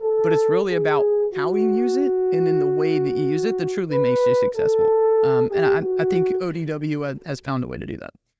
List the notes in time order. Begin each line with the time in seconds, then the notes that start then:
0.00 A4
0.68 G#4
1.32 F#4
3.89 B4
4.54 A4
5.50 G4
5.81 F#4